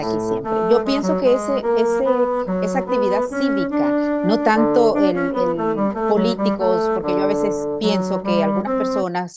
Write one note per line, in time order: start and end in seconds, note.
0.00 0.40 A2
0.44 0.84 A3
0.84 1.02 G#3
1.02 1.22 F#3
1.23 1.62 G#3
1.62 2.03 A#3
2.04 2.45 B3
2.46 2.86 F#3
2.86 3.27 B3
3.30 3.70 C#4
3.70 4.52 D4
4.53 4.93 D3
4.93 5.13 D4
5.14 5.33 C#4
5.33 5.53 B3
5.57 5.75 A3
5.75 5.94 G3
5.94 6.14 A3
6.15 6.35 F#3
6.37 6.57 G3
6.58 7.00 A3
7.02 7.82 D3
7.82 8.23 F#3
8.23 8.64 G3
8.65 9.03 C4